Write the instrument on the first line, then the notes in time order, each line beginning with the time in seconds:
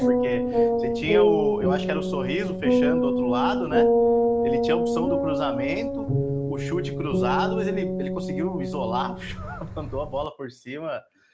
tuba
0.00 B3
0.52 A#3
1.07 G#3
1.62 F#3
2.63 B3
3.72 A#3
5.03 C#4
6.09 C#3
7.11 F#3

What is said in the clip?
Porque você tinha o. Eu acho que era o sorriso fechando do outro lado, né? Ele tinha a opção do cruzamento, o chute cruzado, mas ele, ele conseguiu isolar, mandou a bola por cima